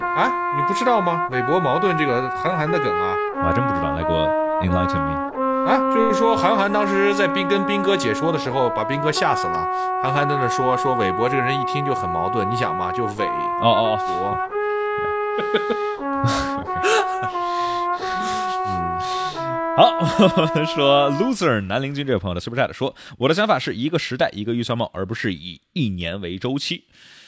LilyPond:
\new Staff \with { instrumentName = "trombone" } { \time 4/4 \tempo 4 = 90 f'2 fis'2 | gis'4 cis'4 dis'4 cis'4 | c'2 cis'2~ | cis'8. e'4 fis'2~ fis'16~ |
fis'2.~ fis'8. f'16~ | f'8. fis'4 gis'2~ gis'16 | cis'4 fis'4 f'4 fis'4~ | fis'4 e'2. | }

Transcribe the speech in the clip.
啊，你不知道吗？韦伯矛盾这个韩寒的梗啊，我还真不知道，来给我 enlighten me。啊，就是说韩寒当时在斌跟斌哥解说的时候，把斌哥吓死了。韩寒在那说说韦伯这个人一听就很矛盾，你想嘛，就韦哦哦伯，OK，嗯，好，说 loser 南陵君这位朋友的 super chat 说，我的想法是一个时代一个预算帽，而不是以一年为周期。